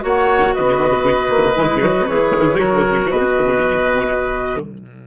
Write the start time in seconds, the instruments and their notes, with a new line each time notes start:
0.00 bassoon A#3, clarinet F#4, oboe C#5
0.06 flute F#5
0.54 bassoon B3, oboe B4, flute D#5
1.29 bassoon A#3
1.55 bassoon G#3, clarinet E4
1.79 bassoon F#3, clarinet F#4
2.06 bassoon E3, clarinet G#4, flute C#5
2.56 bassoon F#3, clarinet F#4, oboe A#4
3.09 bassoon B2, oboe B4, flute D#5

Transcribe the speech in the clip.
Соответственно, мне надо быть возле, жить возле горы, чтобы видеть море. Все.